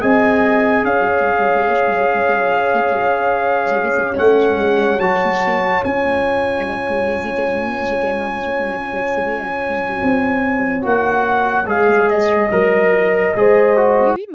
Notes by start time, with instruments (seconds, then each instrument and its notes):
0.00 tuba C4, trombone G#4, horn D#5, trumpet G#5
0.83 tuba C#4, horn C#5, trumpet F5
4.15 tuba A3, trombone C#4, trumpet F#5
4.57 tuba G#3
4.98 tuba F#3, trombone F#4, trumpet A5
5.84 tuba C#4, trombone F4, trumpet G#5
10.03 tuba C4
10.81 tuba A#3, trombone F#4, trumpet F#5
11.66 tuba G#3, trombone G#4, trumpet F5
12.09 trumpet D#5
12.51 tuba F#3, trombone A#4
13.35 tuba G#3, trombone G#4, horn C5
13.76 trombone F#4